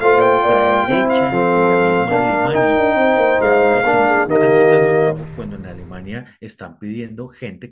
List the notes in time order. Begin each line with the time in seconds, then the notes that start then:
0.00 A3 F4 C5 F5
0.20 G5
0.41 A#3 D5
0.87 C4 E4 C5
1.09 F5
1.30 F3 C4 A4
2.08 A#3 D4 A#4
2.52 D#4 G5
2.76 D4
2.94 C4 C5
3.16 A#3
3.40 G#3 F5
3.83 A#3 D4 A#4
4.07 G#4
4.26 D#3 A#3 G4 D#5